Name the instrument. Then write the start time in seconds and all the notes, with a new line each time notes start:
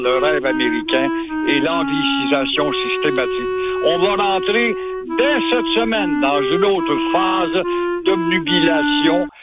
clarinet
0.00 F#4
0.41 D#4
0.84 E4
1.25 D#4
1.67 C#4
2.52 F#4
5.06 E4
5.93 D4
6.30 G4
6.75 E4
7.60 F4
8.02 E4
8.44 D4